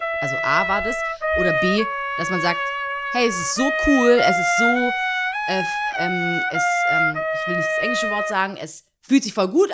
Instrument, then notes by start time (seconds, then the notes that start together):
trumpet
0.00 E5
1.20 D#5
1.77 C#5
3.56 D#5
4.16 F5
4.75 F#5
5.33 G#5
5.93 F#5
6.53 F5
7.14 D#5